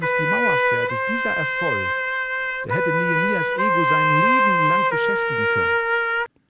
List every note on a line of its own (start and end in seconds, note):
0.01 0.88 B4
0.88 2.67 C5
2.69 3.57 B4
3.57 4.91 C5
4.91 6.25 A#4